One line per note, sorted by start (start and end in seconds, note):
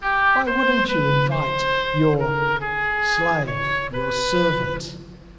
0.01 0.45 G4
0.46 0.88 C5
0.88 1.30 B4
1.30 2.17 C5
2.19 2.60 A#4
2.60 3.46 G#4
3.46 3.89 C#5
3.92 4.79 B4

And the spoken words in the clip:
Why wouldn't you invite your slave, your servant,